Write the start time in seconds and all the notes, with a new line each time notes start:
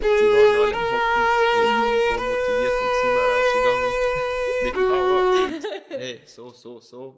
0.02 G#4
0.73 A#4
2.17 B4
4.75 F#4